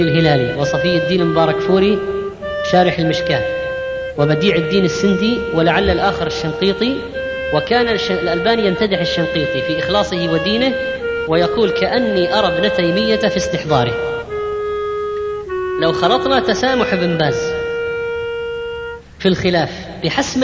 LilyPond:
\new Staff \with { instrumentName = "clarinet" } { \time 4/4 \tempo 4 = 101 b'4 c''4 g'2 | d''4 c''2 ais'4~ | ais'1 | c''4 ais'2 c''4~ |
c''4 cis''4 c''8 ais'8 gis'8 ais'8 | c''2. ais'4 | gis'2 fis'2 | b'4 ais'2. | }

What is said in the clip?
الهلالي وصفي الدين المبارك فوري شارح المشكاة وبديع الدين السندي ولعل الآخر الشنقيطي. وكان الألباني يمتدح الشنقيطي في إخلاصه ودينه ويقول كأني أرى ابن تيمية في استحضاره. لو خلطنا تسامح ابن باز في الخلاف بحسم